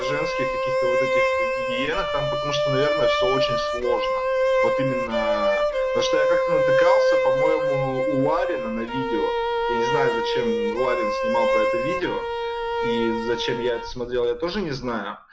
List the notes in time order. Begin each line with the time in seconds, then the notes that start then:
0.00 C5
1.92 D5
3.82 C5
5.11 D5
5.72 C5
8.87 A#4
10.75 C5
12.02 A#4